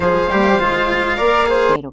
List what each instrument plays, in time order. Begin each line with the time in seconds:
0.00 bassoon F3, cello G#4, flute C5, oboe F5
0.30 bassoon G3, cello G4
0.59 bassoon G#3, cello F4
1.17 bassoon A#3, cello A#4, flute D5
1.46 cello G#4, flute C5